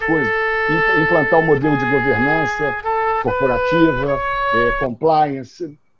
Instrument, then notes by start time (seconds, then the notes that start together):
oboe
0.00 A4
1.62 G#4
2.83 A4
3.27 B4
4.06 C#5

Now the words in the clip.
coisas. Implantar o um modelo de governança corporativa, é, compliance,